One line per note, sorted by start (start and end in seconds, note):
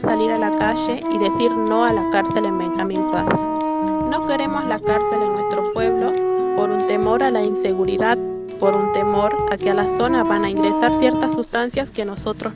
0.00 0.95 D#4
0.97 2.87 E4
2.89 4.79 D#4
4.80 5.74 G#4
5.74 8.59 F#4
8.59 9.54 G#4
9.57 10.03 F#4
10.03 10.50 E4
10.51 11.46 D#4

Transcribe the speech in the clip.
salir a la calle y decir no a la cárcel en Benjamín Paz. No queremos la cárcel en nuestro pueblo por un temor a la inseguridad, por un temor a que a la zona van a ingresar ciertas sustancias que nosotros